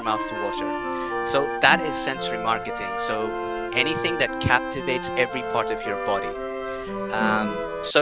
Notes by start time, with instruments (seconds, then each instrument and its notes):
0.00 bassoon D#4, clarinet E4, oboe C5, flute C6
0.29 clarinet F4, flute A5
0.56 bassoon D4, oboe D5
0.82 bassoon C4
1.08 bassoon A#3, flute G5
1.60 bassoon C4, clarinet E4, oboe C5
2.13 bassoon F3, clarinet A4, flute F5
2.64 bassoon A#3, clarinet A#4, oboe D5
3.16 bassoon A3, clarinet F4, oboe C5
3.70 bassoon A#3, oboe D5, flute G5
4.23 bassoon C4, clarinet E4, oboe C5
4.76 bassoon F3, clarinet F4, flute A5
5.02 flute G5
5.27 bassoon A3, clarinet A4, flute F5
5.82 bassoon B3, clarinet G4, oboe D5
6.33 bassoon C4, oboe C5, flute E5
6.86 bassoon G3, oboe B4, flute D5
7.14 bassoon F3
7.40 bassoon E3, clarinet G#4, flute E5
7.66 flute D5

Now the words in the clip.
mouth to water. So that is sensory marketing. So anything that captivates every part of your body. Um, so